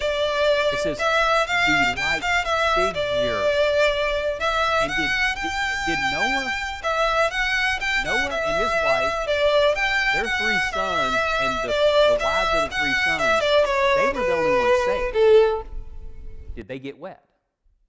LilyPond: \new Staff \with { instrumentName = "violin" } { \time 4/4 \tempo 4 = 123 d''2 e''4 f''4 | g''8 f''8 e''4 d''2~ | d''4 e''4 fis''4 g''4~ | g''2 e''4 fis''4 |
g''8 fis''8 e''2 d''4 | g''4 fis''4 e''2 | d''4 e''4 fis''4 e''8 d''8 | cis''4 b'2 a'4 | }